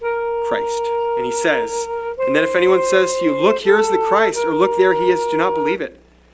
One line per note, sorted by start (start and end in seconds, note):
0.00 2.17 A#4
2.17 3.61 C5
3.62 4.33 A4
4.33 5.77 A#4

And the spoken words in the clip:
Christ. And he says, and then if anyone says to you, Look, here is the Christ, or look, there he is, do not believe it.